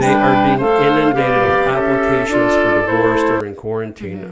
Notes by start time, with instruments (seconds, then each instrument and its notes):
0.00 bassoon G3, clarinet D4, oboe B4, flute G5
0.57 bassoon A3, clarinet A4, oboe C5, flute F5
1.12 bassoon B3, clarinet G4, oboe D5
1.70 bassoon C#4, oboe A4, flute E5
2.27 bassoon D4, clarinet F4, flute D5
2.84 bassoon A3, clarinet E4, flute C5